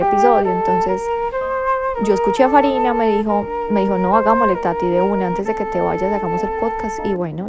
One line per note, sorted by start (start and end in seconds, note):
0.00 0.43 G4
0.43 0.87 A4
0.87 1.31 A#4
1.31 1.94 C5
1.94 2.36 A#4
2.36 3.23 A4
3.28 4.12 A#4
4.12 4.54 C5
4.54 5.41 A#4
5.44 7.16 A4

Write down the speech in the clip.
episodio? Entonces, yo escuché a Farina, me dijo, me dijo, no, hagámosle Tati de una, antes de que te vayas, hagamos el podcast. Y bueno,